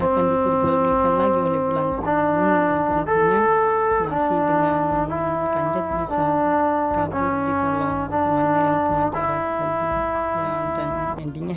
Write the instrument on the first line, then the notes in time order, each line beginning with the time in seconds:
trombone
0.00 C4
2.05 D4
3.06 A4
4.09 D4
5.08 E4
6.09 D4
7.12 C#4
8.10 D4
9.13 E4